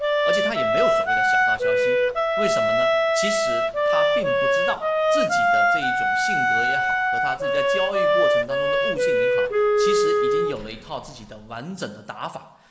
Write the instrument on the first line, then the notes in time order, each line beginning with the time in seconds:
clarinet
0.00 D5
0.53 E5
1.05 F#5
1.59 B4
2.14 E5
3.73 D5
4.22 C#5
4.80 D#5
5.29 F5
5.80 F#5
7.39 C#5
7.91 D5
8.48 C#5
8.96 B4
9.50 G#4